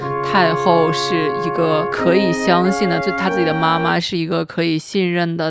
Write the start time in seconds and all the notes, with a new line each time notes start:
0.00 C#3 F4 G#4 C#5
1.96 C4 D#4 D#5
2.62 C#4 F5
3.26 A#3 A#4 G5